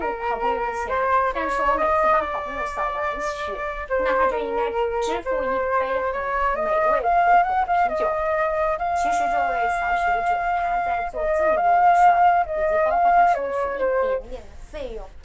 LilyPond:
\new Staff \with { instrumentName = "flute" } { \time 4/4 \tempo 4 = 135 ais'2 c''4 cis''4 | dis''4 d''2.~ | d''8. c''4 ais'2 c''16~ | c''4.~ c''16 cis''4 dis''4 f''16~ |
f''8. fis''8 f''8 dis''2 f''16~ | f''1~ | f''4 dis''4 f''2 | dis''4 f''4 cis''4 c''4 | }